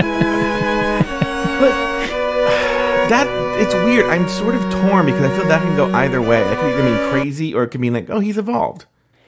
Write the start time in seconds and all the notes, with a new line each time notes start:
0.00 G#3 E4 B4 G#5
0.55 D#4
1.03 A#3 C#4 C#5 F#5
2.08 B3 F#4 B4 D5
2.59 A#4 C#5
3.11 B2 B4 D5
4.15 F#3 A#4 C#5
6.20 B3 B4 D5
6.73 C#4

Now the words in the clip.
But that it's weird. I'm sort of torn because I feel that can go either way. That could either mean crazy or it could mean like, oh, he's evolved.